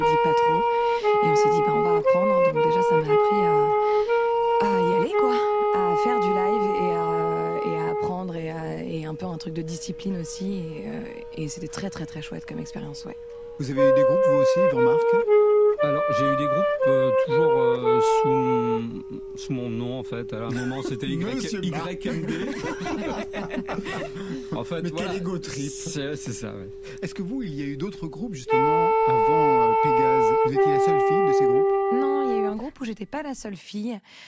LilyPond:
\new Staff \with { instrumentName = "saxophone" } { \time 4/4 \tempo 4 = 59 ais'4 gis'4 c''8 ais'8 gis'4 | ais'4 gis'2. | ais'1~ | ais'4. c''4 ais'8 gis'8 d''8~ |
d''8 c''8 ais'8 a'4 g'4.~ | g'1~ | g'1 | a'2 g'2 | }